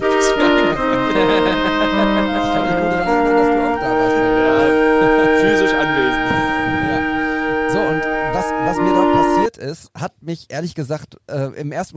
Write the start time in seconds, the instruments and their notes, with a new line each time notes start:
0.00 bassoon D#4, clarinet G4, oboe A#4, flute D#5
0.36 bassoon D4, clarinet F4
0.75 bassoon C4, clarinet D#4, oboe C5
1.13 bassoon A#3
1.51 bassoon G#3
1.91 bassoon G3
2.26 bassoon G#3, flute F5
2.67 bassoon F3
3.03 bassoon A#3, clarinet D4, oboe A#4
3.75 bassoon D#3, clarinet D#4, flute G5
7.98 bassoon D#4
8.35 flute G#5
8.73 bassoon D4, clarinet F4, flute A#5